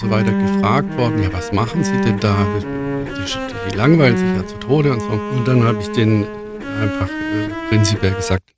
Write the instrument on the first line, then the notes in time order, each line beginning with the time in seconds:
cello
0.01 G3
0.87 D#3
1.32 A#3
1.56 G#3
1.66 A#3
1.74 G3
2.19 G#3
2.62 C#3
3.09 C#4
3.29 C4
3.51 A#3
3.75 G#3
3.97 F#3
4.40 G#3
6.63 C#4
7.07 D#4
7.50 E4
7.97 A#3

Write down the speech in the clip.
so weiter gefragt worden, ja, was machen Sie denn da? Die langweilen sich ja zu Tode und so. Und dann habe ich denen einfach äh, prinzipiell gesagt,